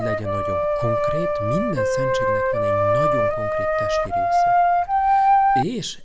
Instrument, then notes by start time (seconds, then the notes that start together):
flute
0.00 D#5
0.23 D5
1.76 C5
2.53 D5
3.29 D#5
4.08 F5
4.86 G5